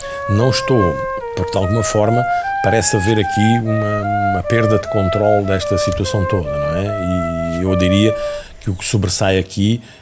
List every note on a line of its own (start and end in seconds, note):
0.00 0.40 C#5
0.40 1.20 C5
1.20 1.60 A#4
1.60 2.00 D#5
2.02 2.42 F5
2.42 2.80 G5
2.80 3.20 G#5
3.21 3.61 G5
3.65 4.02 D#5
4.02 4.42 F5
4.43 4.83 D5
4.84 5.22 E5
5.22 5.42 F5
5.43 5.59 E5
5.59 6.00 D5
6.03 6.43 C5
6.43 6.84 D5
6.85 7.64 E5
7.64 8.45 D5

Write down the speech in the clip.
Não estou, porque de alguma forma parece haver aqui uma, uma perda de controle desta situação toda, não é? E eu diria que o que sobressai aqui